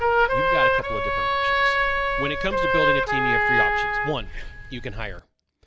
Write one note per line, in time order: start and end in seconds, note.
0.00 0.28 A#4
0.28 0.82 C5
0.82 2.50 C#5
2.51 3.06 C5
3.06 4.19 G#4